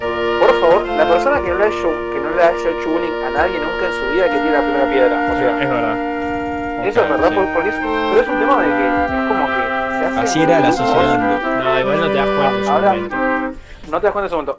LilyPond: <<
  \new Staff \with { instrumentName = "flute" } { \time 4/4 \tempo 4 = 142 d''4. dis''8 f''4 d''4~ | d''1~ | d''2 f''2~ | f''1~ |
f''8 g''2.~ g''8~ | g''8 f''4 e''2~ e''8 | f''8 g''4 f''4. e''4 | d''2. c''4 | }
  \new Staff \with { instrumentName = "oboe" } { \time 4/4 ais'2 c''4 ais'4~ | ais'1~ | ais'1~ | ais'1~ |
ais'2~ ais'8 c''4 g'8~ | g'1~ | g'4. c''4 g'4 a'8 | b'2. g'4 | }
  \new Staff \with { instrumentName = "clarinet" } { \time 4/4 f'1~ | f'1~ | f'2 d'2~ | d'1~ |
d'8 dis'2. d'8~ | d'4. c'2~ c'8~ | c'8 d'4 c'8 d'4 e'8 fis'8 | g'2~ g'8 f'8 dis'4 | }
  \new Staff \with { instrumentName = "bassoon" } { \time 4/4 ais,4 ais4 a4 ais4~ | ais1~ | ais1~ | ais1~ |
ais8 dis'2 a4 b8~ | b4. c'2~ c'8~ | c'8 b4 a4 b8 c'4 | g2. c'4 | }
>>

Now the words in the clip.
Por favor, la persona que no, le haya, hecho- que no le haya hecho bullying a nadie nunca en su vida que tire la primera piedra. O sea, es verdad. Eso es verdad, sí. porque es, pero es un tema de que es como que se hace Así era la sociedad antes. No, igual no te das cuenta en su Ahora- momento. No te das cuenta en ese momento.